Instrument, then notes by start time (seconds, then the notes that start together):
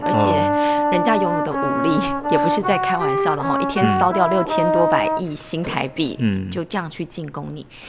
trombone
0.00 D4
1.51 C#4
2.22 D4
2.63 F#4
2.99 G4
3.41 C#4
3.75 F#4
4.10 E4
4.48 D#4